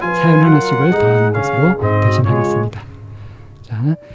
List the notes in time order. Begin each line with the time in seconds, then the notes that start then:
0.00 F3 F4 B4 G#5
0.45 F#3 A#4 F#5
0.87 G#3 D#4 G#4
1.33 C#3 C#4 F5
1.80 G#2 C4 D#5
2.03 F#4
2.23 C#3 G#3 F4 C#5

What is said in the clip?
사연 하나씩을 더하는 것으로 대신 하겠습니다. 자,